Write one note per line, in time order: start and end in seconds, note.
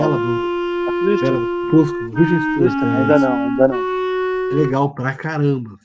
0.00 2.10 F4
2.12 2.61 D#4
2.61 3.67 C#4
3.68 4.74 F#4